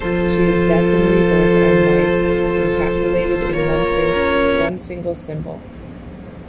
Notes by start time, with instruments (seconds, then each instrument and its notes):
0.00 cello F3, viola F4, violin A4 C5
3.52 cello A#3, violin A#4 C#5
4.15 cello C#4